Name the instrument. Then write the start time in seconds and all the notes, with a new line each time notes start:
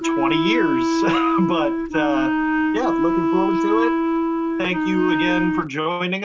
clarinet
0.00 E4
1.89 D#4
2.80 E4
4.70 D#4